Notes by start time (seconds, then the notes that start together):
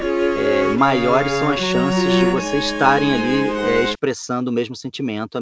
0.00 C#4 F4 G#4 C#5
0.36 F#4
0.77 C#3 G#4 C#5 F5
1.57 F#3 F#4 A#5
1.95 F4
2.36 G#3 D#4 G#5
3.16 C5
3.54 F#5